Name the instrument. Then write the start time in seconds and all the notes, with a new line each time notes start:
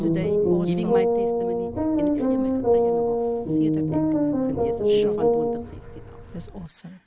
tuba
0.00 E3
0.22 G#3
0.45 F3
0.87 A#3
1.76 D#4
1.96 D4
2.19 C4
2.63 A#3
3.45 D#3
3.92 D#4
4.13 D4
4.32 C4
4.57 A#3
4.79 G#3
5.19 A#3